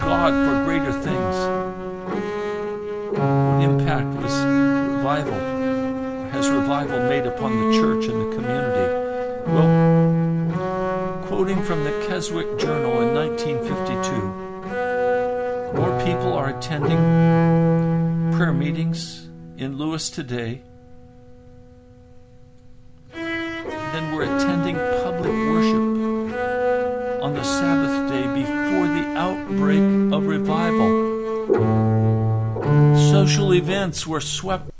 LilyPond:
\new Staff \with { instrumentName = "double bass" } { \time 4/4 \tempo 4 = 57 cis'4 fis4 gis4 cis4 | cis'4 c'4 cis'8 b8 a4 | b4 e4 fis4 gis4 | ais4 fis4 b4 b,4 |
e2 b2~ | b2 e'8 dis'8 cis'8 b8 | a4 b4 cis'4 d'4 | g4 a4 a,4 d4 | }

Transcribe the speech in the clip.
God for greater things. What impact was revival or has revival made upon the church and the community? Well, quoting from the Keswick Journal in 1952, more people are attending prayer meetings in Lewis today than were attending public worship on the Sabbath day before the outbreak of revival. Social events were swept